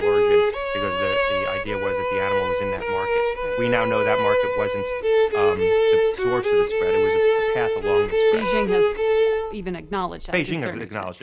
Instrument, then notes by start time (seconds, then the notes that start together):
violin
0.00 G#4
0.53 C#5
1.66 B4
2.79 A#4
3.35 B4
5.02 A4
5.31 G#4
5.58 A4
6.18 F#4
6.43 G#4
6.70 A4
7.81 G#4
8.10 A4
8.40 B4
8.67 G#4
8.97 A4